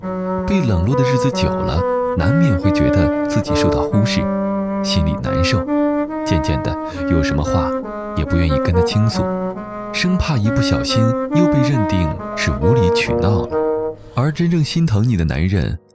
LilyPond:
\new Staff \with { instrumentName = "bassoon" } { \time 4/4 \tempo 4 = 138 fis2 b4 fis4 | b4 cis'4 d'2 | d4 g2. | c'4 d'4 dis'2 |
cis'4 c'4 gis4 cis'8 c'8 | ais8 gis8 fis4 gis2 | cis'4 c'4 d'4 dis'4 | gis4 ais4 ais,4 dis4 | }